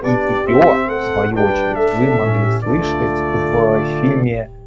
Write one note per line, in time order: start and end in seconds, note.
0.00 0.44 B3
0.00 0.44 D4
0.00 0.87 G4
0.00 0.46 D5
0.44 1.31 C4
0.44 0.87 C4
0.44 0.89 E5
0.87 1.30 A3
0.87 1.32 A4
0.87 1.33 F#5
1.33 1.76 G3
1.33 2.21 D4
1.33 1.75 B4
1.33 1.75 G5
1.75 2.19 A3
1.75 2.40 A4
1.75 2.61 E5
2.19 2.63 A2
2.19 2.64 C#4
2.40 2.62 G4
2.61 4.24 D3
2.61 4.24 A3
2.61 4.24 F4
2.61 4.24 D5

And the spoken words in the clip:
И ее, в свою очередь, вы могли слышать в фильме